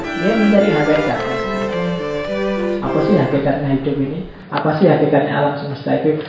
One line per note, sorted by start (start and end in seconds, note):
0.00 0.30 D4
0.00 0.56 E4
0.00 0.57 E5
0.00 0.58 G5
0.30 0.58 C#4
0.57 1.13 D4
0.57 0.82 F4
0.57 0.86 A4
0.57 1.13 F5
0.82 1.11 G4
0.89 1.15 B4
1.13 1.41 A3
1.13 2.26 A4
1.13 2.25 C5
1.13 1.69 E5
1.43 1.71 G3
1.70 1.98 F3
1.70 2.82 D5
1.98 2.26 D3
2.25 2.83 G3
2.25 2.54 G4
2.25 2.81 B4
2.56 2.84 F4
2.82 3.41 C3
2.82 3.40 E4
2.82 3.38 G4
2.82 3.42 C5